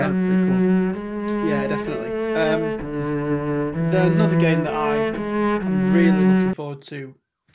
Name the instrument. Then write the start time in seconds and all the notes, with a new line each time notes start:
cello
0.00 F#3
0.94 G#3
1.85 A3
2.81 D3
3.73 E3
4.66 A3
5.16 G#3
5.60 F#3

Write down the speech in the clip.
sounded pretty cool. Yeah, definitely. Um, the another game that I am really looking forward to,